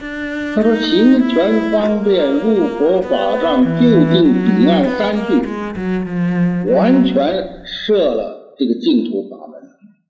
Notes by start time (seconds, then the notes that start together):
0.00 D4
0.62 D#4
1.20 E4
1.86 A#3
3.02 B3
3.64 E3
4.24 F#3
4.85 B3
5.13 A#3
5.45 G#3
5.76 F#3
6.06 F3
6.66 F#3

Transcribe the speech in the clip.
他说：“行权方便入佛法藏就近彼岸三句，完全设了这个净土法门。”